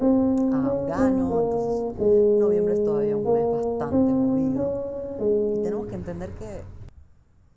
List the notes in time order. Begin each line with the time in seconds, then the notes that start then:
0.00 C4
0.63 C#4
0.97 C4
1.29 A#3
1.99 G#3
3.25 A#3
3.91 C4
4.55 C#4
5.19 G#3